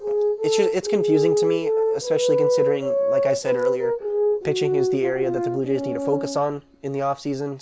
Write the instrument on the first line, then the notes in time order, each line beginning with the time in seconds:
horn
0.00 G#4
0.37 A4
0.82 G#4
1.61 A4
2.02 B4
2.79 C#5
3.43 B4
3.79 A#4
4.00 G#4
4.41 F#4
5.01 F4
5.14 F#4
5.22 F4
5.63 C#4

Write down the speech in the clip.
it's just it's confusing to me, especially considering, like I said earlier, pitching is the area that the Blue Jays need to focus on in the offseason.